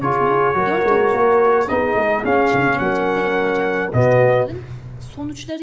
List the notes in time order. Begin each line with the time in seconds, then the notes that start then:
0.00 C#3 F4 G#4 C#5
0.54 F#3 F#4 A#4
0.84 G#3
1.12 A#3
1.68 B3 D#4 G#4 D#5
1.95 G#3
2.24 C#4 F5
2.53 C#3
2.78 F#3 A#4 F#5
3.92 B2 B3 F#4 D#5